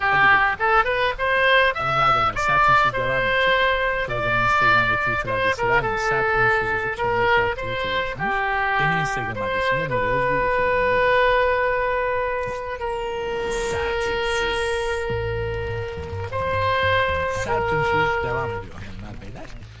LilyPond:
\new Staff \with { instrumentName = "oboe" } { \time 4/4 \tempo 4 = 103 g'4 a'8 b'8 c''4 e''4 | d''4 c''2 d''4~ | d''4 c''8 ais'8 a'2 | ais'4 c''4 g'2 |
c''4 b'2.~ | b'2 ais'2~ | ais'1 | c''2 ais'2 | }